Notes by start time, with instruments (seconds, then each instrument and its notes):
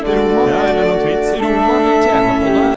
0.00 bassoon D3, viola A3, flute F#4, violin D5
1.38 bassoon A3, viola D4, flute A4, violin E5
2.08 bassoon A2, viola C#4
2.45 flute G4